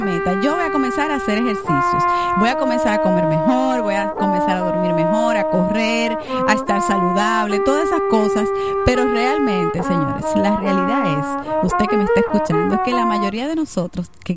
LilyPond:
\new Staff \with { instrumentName = "trombone" } { \time 4/4 \tempo 4 = 144 g'1 | f'2 dis'2~ | dis'2 d'4 dis'4~ | dis'2. c'4 |
f'2 g'2~ | g'4. gis'2 cis'8~ | cis'8 dis'4 cis'2 dis'8 | f'8 gis'8 ais'8 dis'8 gis'8 fis'8 f'4 | }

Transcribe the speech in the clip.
meta. Yo voy a comenzar a hacer ejercicios, voy a comenzar a comer mejor, voy a comenzar a dormir mejor, a correr, a estar saludable, todas esas cosas. Pero realmente, señores, la realidad es, usted que me está escuchando, es que la mayoría de nosotros que